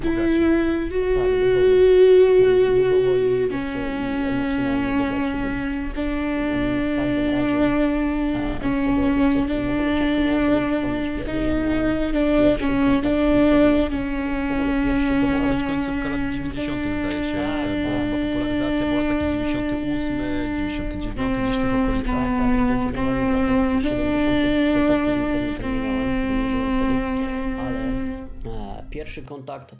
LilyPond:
\new Staff \with { instrumentName = "viola" } { \time 4/4 \tempo 4 = 68 e'4 fis'2. | cis'2~ cis'8. d'4~ d'16~ | d'4.~ d'16 cis'4 d'4~ d'16~ | d'8. dis'4 d'8 cis'8 d'4 cis'16~ |
cis'2~ cis'8. d'4~ d'16~ | d'1 | c'4 b4 c'4 d'4~ | d'4 c'2. | }